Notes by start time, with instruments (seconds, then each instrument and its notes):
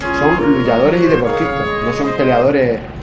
0.00 bassoon C#4, clarinet F4, oboe G#4, flute C#5
0.37 bassoon A#3, oboe A#4
0.63 bassoon G#3
0.83 bassoon F#3, clarinet F#4
1.01 bassoon F3, oboe C5
1.23 bassoon D#3, clarinet G#4, oboe C#5, flute F5
1.42 bassoon C#3
1.65 bassoon G#3, flute D#5
2.05 oboe C5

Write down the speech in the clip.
son luchadores y deportistas, no son peleadores